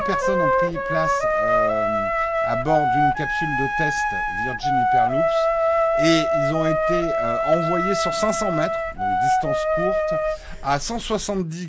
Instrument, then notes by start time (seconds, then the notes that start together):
flute
0.00 C#5
0.21 C5
0.74 C#5
1.20 D#5
1.67 E5
2.65 F#5
3.14 G#5
4.60 F#5
5.08 E5
6.53 D#5
7.00 E5
8.96 F#5
9.42 D#5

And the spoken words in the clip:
personnes ont pris place à bord d'une capsule de test Virgin Hyperloops et ils ont été euh, envoyés sur 500 mètres, donc distance courte, à 170